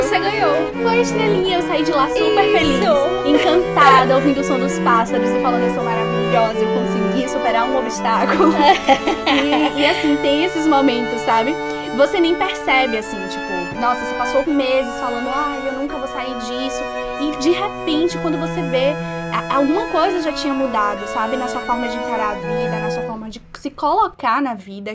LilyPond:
<<
  \new Staff \with { instrumentName = "violin" } { \time 4/4 \tempo 4 = 83 gis'4 ais'4 b'4 cis''4 | dis''4 cis''2 b'4 | cis''4 d''2 e''4~ | e''4 fis''2.~ |
fis''4. g''8 a''4 g''4 | fis''2 dis''2~ | dis''4 gis''2.~ | gis''4 fis''2 gis''4 | }
  \new Staff \with { instrumentName = "violin" } { \time 4/4 e'8 dis'8 cis'4 dis'4 e'4 | fis'4 g'4 fis'8 e'8 d'4 | g'4 a'8 g'8 fis'4 b'4 | a'1~ |
a'2. b'4 | cis''2 b'2~ | b'1 | cis''2 b'2 | }
  \new Staff \with { instrumentName = "trombone" } { \time 4/4 cis'8 b8 ais8 gis8 fis8 b4 ais8 | b2 ais4 b4~ | b4 a4 d'2 | cis'4 d'2.~ |
d'2 e'4 d'4 | cis'2 fis'2~ | fis'4 e'2.~ | e'2 dis'4 b4 | }
  \new Staff \with { instrumentName = "cello" } { \time 4/4 cis4 fis8 e8 dis4 cis8 fis8 | b,4 e4 fis4 g8 fis8 | e4 fis4 b8 a8 g4 | a4 d2.~ |
d4 d'4 cis'4 b4 | ais2 b2 | b,4 e2 e'8 dis'8 | cis'8 b8 a4 b4 e4 | }
>>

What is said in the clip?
que você ganhou. Foi a estrelinha, eu saí de lá super Isso. feliz, encantada, ouvindo o som dos pássaros e falando, eu sou maravilhosa, eu consegui superar um obstáculo. e, e, assim, tem esses momentos, sabe? Você nem percebe, assim, tipo, nossa, você passou meses falando, ai, eu nunca vou sair disso. E de repente, quando você vê, alguma coisa já tinha mudado, sabe? Na sua forma de encarar a vida, na sua forma de se colocar na vida,